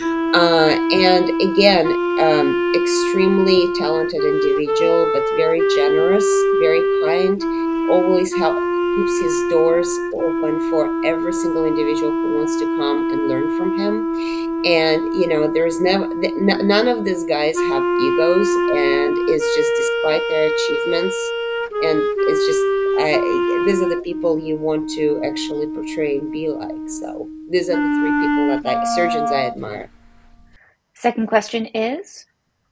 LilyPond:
\new Staff \with { instrumentName = "clarinet" } { \time 4/4 \tempo 4 = 65 e'2 f'2~ | f'8 g'8 a'4 g'2 | e'4 f'2 e'4~ | e'1~ |
e'2. f'4~ | f'4 ais'2~ ais'8 gis'8 | g'4 f'4 dis'2~ | dis'2 d'4 ais4 | }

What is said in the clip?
Uh, and again, um, extremely talented individual, but very generous, very kind, always help, keeps his doors open for every single individual who wants to come and learn from him. And you know there's never none of these guys have egos and it's just despite their achievements and it's just I, these are the people you want to actually portray and be like. So these are the three people that I, surgeons i admire second question is